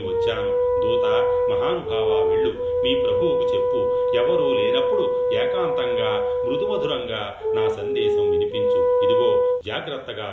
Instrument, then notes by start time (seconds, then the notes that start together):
horn
0.00 A#4
0.33 B4
1.82 A4
2.54 B4
7.40 A4
7.77 G#4
8.50 B4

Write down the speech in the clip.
వచ్చాను. దూత మహానుభావ వెళ్ళు. మీ ప్రభువుకు చెప్పు. ఎవరూ లేనప్పుడు ఏకాంతంగా మృదుమధురంగా నా సందేశం వినిపించు. ఇదిగో జాగ్రత్తగా